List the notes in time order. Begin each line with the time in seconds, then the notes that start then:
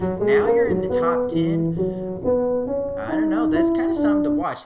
0.00 F#3
0.19 G#3
0.45 A#3
0.69 F#3
0.89 B3
1.31 E3
1.76 F#3
2.24 B3
2.66 C#4
3.08 D#4
3.53 E4
3.96 D4